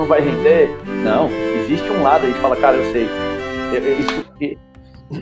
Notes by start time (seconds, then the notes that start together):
0.00 D3 D4 F#4 A4
0.22 E3
0.40 F#3
0.63 D3
0.82 G3 B3 D4 G4
1.26 A3 E4 A4 C5
1.68 B3 D4 G4 D5
2.09 C4 E5
2.33 D4
2.52 A3 E4 A4 C5
2.94 B3 D4 G4 D5
3.38 C4 E5
3.78 A3 A4 F#5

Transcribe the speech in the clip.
não vai render. Não, existe um lado, a gente fala, cara, eu sei. Isso